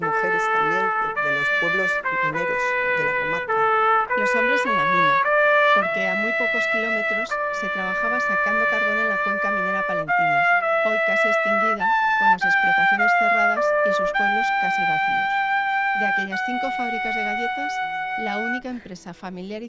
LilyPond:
\new Staff \with { instrumentName = "trumpet" } { \time 4/4 \tempo 4 = 103 a'2 d''4. c''8 | b'2 a'4 b'4 | cis''4 d''4 e''2~ | e''8 d''2.~ d''8~ |
d''4~ d''16 f''4 e''4.~ e''16~ | e''16 a''4 g''4 f''4 d''8.~ | d''16 g''2.~ g''8. | fis''1 | }